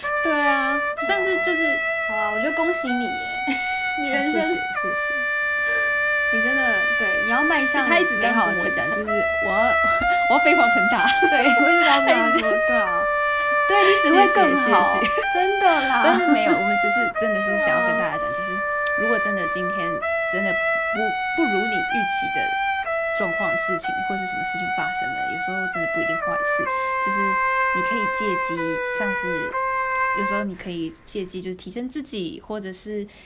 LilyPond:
\new Staff \with { instrumentName = "trumpet" } { \time 4/4 \tempo 4 = 63 d''4 e''2 fis''4~ | fis''4 d''2.~ | d''4. e''4 f''4 g''8 | f''8 e''8 dis''8 d''2~ d''8 |
g''4 f''4 dis''4 d''4~ | d''4 e''4 fis''4 g''4 | e''4 fis''2 e''8 d''8 | c''2 b'4 c''4 | }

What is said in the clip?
对啊，但是就是好啦，我觉得恭喜你耶，你人啊生、谢谢谢谢。你真的对，你要迈向他一直这样美好的跟我讲，就是我要我要飞黄腾达，对，我一直告诉他说， 对啊，对你只会更好，真的啦。但是没有，我们只是真的是想要跟大家讲，就是如果真的今天真的不不如你预期的状况、事情或是什么事情发生了，有时候真的不一定坏事，就是你可以借机，像是有时候你可以借机就是提升自己，或者是